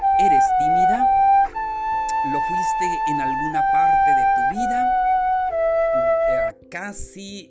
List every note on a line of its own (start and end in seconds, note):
0.00 0.46 G5
0.46 0.96 F#5
0.97 1.47 G5
1.53 3.52 A5
3.52 4.52 G5
4.53 5.50 F#5
5.50 6.50 E5